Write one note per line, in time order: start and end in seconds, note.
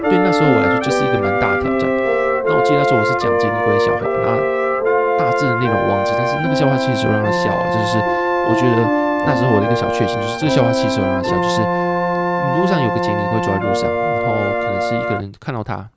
0.00 0.42 D4
0.00 0.82 A4
0.00 1.60 D5
0.00 0.80 F5
0.42 0.82 C4
0.80 1.62 B3
0.80 2.44 G4
0.80 1.20 G5
1.22 1.62 F5
1.62 2.02 C4
1.62 3.22 C5
1.62 2.43 E5
2.05 2.41 A#3
2.41 3.21 A3
2.41 4.00 F4
2.41 3.20 F5
3.20 4.79 A#3
3.20 4.02 A#4
3.20 4.00 D5
4.00 4.81 G4
4.00 5.62 C5
4.00 4.83 E5
4.79 5.59 A3
4.79 6.42 F4
4.79 5.64 F5
5.63 6.42 A#3
5.63 6.43 D5
5.63 7.23 G5
6.42 7.22 C4
6.42 7.20 E4
6.42 8.81 C5
7.20 8.04 F3
7.20 10.40 F4
7.20 9.61 A5
8.04 8.44 F4
8.44 8.82 E4
8.81 9.22 D4
8.81 10.40 D5
9.23 9.63 C4
9.61 10.44 A#3
9.61 11.21 G5
10.40 11.24 C4
10.40 11.24 E4
10.40 13.60 C5
11.22 13.63 F3
11.22 15.21 F4
11.22 13.60 A5
13.60 15.21 A#3
13.60 15.20 D5
13.60 15.20 F5